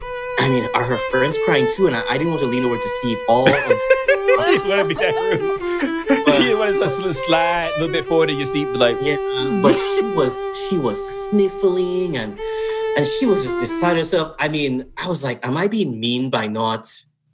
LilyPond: \new Staff \with { instrumentName = "violin" } { \time 4/4 \tempo 4 = 136 b'2 c''8 b'8 a'4 | b'1~ | b'16 c''4 g'2 a'8.~ | a'16 g'8 f'8 e'8 a'8 g'4.~ g'16~ |
g'16 c''4 d''8 fis'8 g'4.~ g'16~ | g'1~ | g'1 | a'2 g'8 f'8 e'4 | }